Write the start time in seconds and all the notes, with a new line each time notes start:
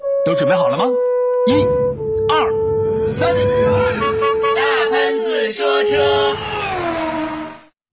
0.00 C#5
0.76 B4
1.96 A4
3.16 B4
3.98 A4
5.55 G#4